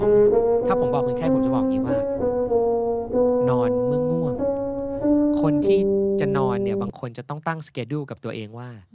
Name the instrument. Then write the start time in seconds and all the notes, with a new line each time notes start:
tuba
0.00 G#3
0.32 A#3
0.62 B3
1.23 C4
1.88 C#4
2.19 B3
2.48 A#3
3.12 B3
4.38 C#4
5.01 D4
5.62 G3